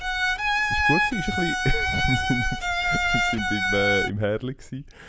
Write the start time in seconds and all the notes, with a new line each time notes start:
0.00 F#5
0.38 G#5
1.11 F#5
2.60 F5
3.37 F#5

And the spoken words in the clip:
ist gut gewesen. Ist ein bisschen, wir sind, auf, wir sind im, äh, im Herrli gewesen.